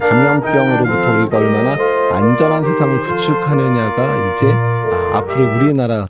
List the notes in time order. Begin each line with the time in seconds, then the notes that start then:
0.00 A#3 D4 A#4 F5
0.42 D#3 D#4 G5
0.69 D4
0.83 F3 C4 A4 F5
1.30 G3 G4 A#4 D#5
1.75 A3 F4 C5
2.18 A#3 A#4 D5
2.62 D#3 G4 C5
3.05 F3 F4 A4
3.49 A#3 A#4 D5
4.40 A#2
4.82 A3
5.26 G3 G4 E5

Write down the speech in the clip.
감염병으로부터 우리가 얼마나 안전한 세상을 구축하느냐가 이제 아. 앞으로 우리나라